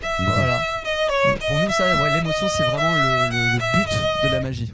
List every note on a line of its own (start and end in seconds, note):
0.02 0.84 E5
0.84 1.08 D#5
1.08 1.36 C#5
1.40 1.68 D#5
1.68 2.23 E5
2.24 2.77 D#5
2.77 3.31 E5
3.31 3.58 F#5
3.60 3.86 E5
3.86 4.42 D#5